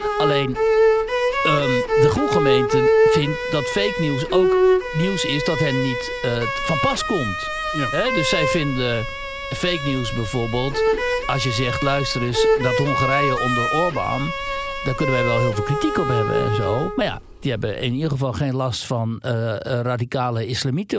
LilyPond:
\new Staff \with { instrumentName = "viola" } { \time 4/4 \tempo 4 = 112 gis'4 a'4 b'8 cis''8 b'8 a'8 | gis'4 a'4 b'2 | fis'4 b'2. | cis''4 dis''2 c''4 |
cis''1 | a'8 b'8 cis''2 a'8 b'8 | cis''4 dis''4 cis''2 | c''4 gis'2. | }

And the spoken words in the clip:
Alleen um, de goede gemeente vindt dat fake nieuws ook nieuws is dat hen niet uh, van pas komt. Ja. Dus zij vinden fake nieuws bijvoorbeeld. Als je zegt, luister eens, dat Hongarije onder Orbán... daar kunnen wij wel heel veel kritiek op hebben en zo. Maar ja, die hebben in ieder geval geen last van uh, radicale islamieten...